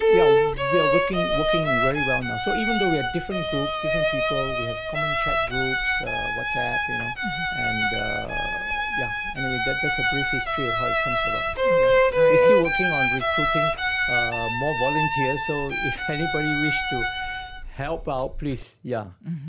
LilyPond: \new Staff \with { instrumentName = "violin" } { \time 4/4 \tempo 4 = 109 a'4 cis''4 dis''4 e''8 gis''8 | fis''2 dis''2~ | dis''4 e''4 fis''4 gis''4~ | gis''4 fis''2 gis''4~ |
gis''4 fis''2 e''4~ | e''4 c''4 b'4 g''4 | e''4 fis''4 a''2~ | a''8 g''8 fis''2. | }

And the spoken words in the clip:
we are we are working working very well now. So even though we are different groups, different people, we have common chat groups, uh, WhatsApp, you know, and uh, yeah. Anyway, that, that's a brief history of how it comes about. Okay, yeah. all right. We're still working on recruiting uh, more volunteers. So if anybody wish to help out, please, yeah,